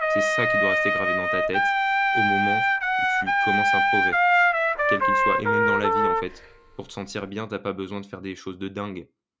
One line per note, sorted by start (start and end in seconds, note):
0.00 1.51 D#5
1.53 2.81 G5
2.81 3.24 F#5
3.26 4.11 G5
4.11 4.53 F5
4.53 4.74 E5
4.78 4.99 D5
5.00 5.43 C5
5.45 5.82 A#4
5.82 6.26 A4